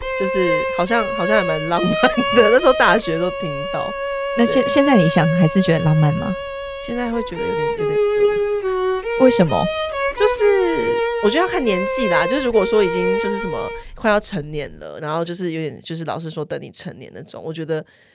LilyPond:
\new Staff \with { instrumentName = "violin" } { \time 4/4 \tempo 4 = 139 c''2 cis''2 | dis''4 cis''4 dis''4 cis''4~ | cis''1~ | cis''1~ |
cis''8 b'8 ais'4 gis'2 | fis'4 ais'4 dis''4 cis''8 b'8 | ais'2. c''4~ | c''4 ais'2. | }